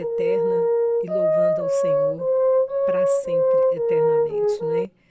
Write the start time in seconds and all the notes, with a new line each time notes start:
0.00 A#4
1.07 D#5
1.59 C#5
2.17 C5
2.67 C#5
3.23 C5
3.76 A#4
4.29 G#4
4.59 A#4